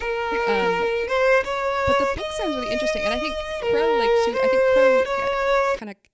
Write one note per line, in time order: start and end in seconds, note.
0.00 1.07 A#4
1.07 1.43 C5
1.44 2.16 C#5
2.17 3.61 D#5
3.61 4.33 A#4
4.33 5.05 C5
5.05 5.77 C#5